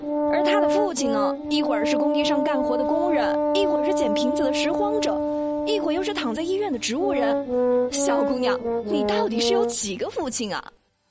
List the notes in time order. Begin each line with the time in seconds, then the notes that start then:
0.00 D4
0.93 C#4
1.37 D4
6.98 C#4
7.45 B3
7.90 C#4
8.36 B3
8.60 A#3
8.83 G#3
9.30 A#3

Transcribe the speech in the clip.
而她的父亲呢，一会儿是工地上干活的工人，一会儿是捡瓶子的拾荒者，一会又是躺在医院的植物人。小姑娘，你到底是有几个父亲啊？